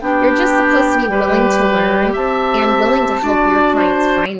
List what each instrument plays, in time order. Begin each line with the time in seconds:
0.00 bassoon B3, clarinet D4, oboe G4, flute G5
1.08 bassoon G3, clarinet G4, oboe B4
2.12 bassoon C4, oboe E5, flute A5
3.21 bassoon D4, clarinet F#4, oboe D5
3.77 oboe C5